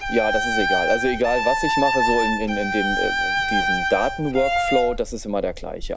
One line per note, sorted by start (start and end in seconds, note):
0.00 1.23 G5
1.23 2.47 A5
2.47 4.33 G5
4.34 4.96 F5